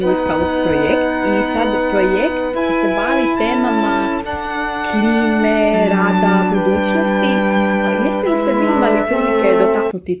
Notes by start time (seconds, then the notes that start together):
0.00 B3 D#4 B4 F#5
2.52 E4 G#5
3.36 C#4 A4 A5
4.21 D4 F#5
5.72 F#3 A5
6.53 G3 B4 G5
8.25 G#3 E4 E5
8.64 D4
9.05 A3 C4 A4